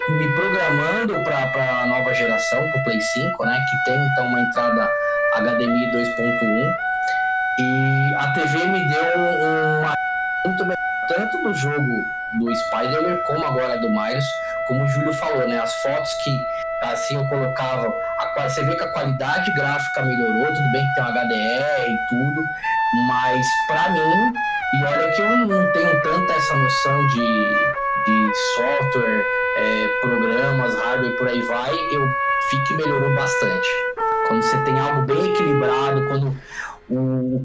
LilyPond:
\new Staff \with { instrumentName = "trumpet" } { \time 4/4 \tempo 4 = 53 b'4 e''2 fis''4 | d''4 e''4 fis''2~ | fis''2. e''4~ | e''1~ |
e''4 fis''2. | a''4. gis''16 fis''16 e''8 d''8 cis''4 | d''8 cis''8 b'2. | cis''4 b'4 a'4 gis'4 | }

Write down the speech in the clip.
me programando para a nova geração, para o Play 5, né? Que tem, então, uma entrada HDMI 2.1. E a TV me deu um- uma muito melhor, tanto do jogo do Spider-Man como agora do Miles, como o Júlio falou, né? As fotos que assim eu colocava, a, você vê que a qualidade gráfica melhorou, tudo bem que tem um HDR e tudo, mas para mim, e olha que eu não tenho tanta essa noção de, de software, é, programas, hardware, por aí vai, eu vi que melhorou bastante. Quando você tem algo bem equilibrado, quando o